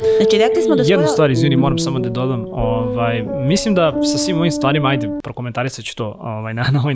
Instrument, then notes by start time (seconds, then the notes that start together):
tuba
0.00 A3
1.32 E3
1.94 F#3
2.60 B3
3.25 C#4
3.92 D4